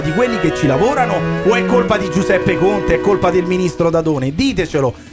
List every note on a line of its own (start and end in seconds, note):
0.00 0.48 A#3
0.00 0.71 F#4
0.00 0.71 C#5
0.00 0.25 F#5
0.25 0.48 E5
0.48 0.96 B3
0.48 0.95 D#5
0.71 0.82 G#4
0.71 1.44 B4
0.86 0.98 A4
0.96 1.43 E3
0.96 1.45 G#4
0.96 1.92 C#5
1.44 1.90 F#3
1.44 1.66 F#4
1.44 1.90 A#4
1.66 1.90 E4
1.90 3.81 B2
1.90 3.80 D#4
1.90 3.80 F#4
1.90 3.82 B4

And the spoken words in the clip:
di quelli che ci lavorano o è colpa di Giuseppe Conte, è colpa del ministro Dadone? Ditecelo